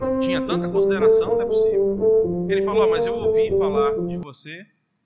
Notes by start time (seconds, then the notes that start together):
0.00 C4
0.50 F3
0.72 G3
0.99 A3
1.26 A#3
1.48 A3
1.71 G3
1.99 A3
2.23 F3
2.47 G3
2.72 A3
2.95 A#3
3.22 A3
3.49 G3
3.73 A3
3.96 F3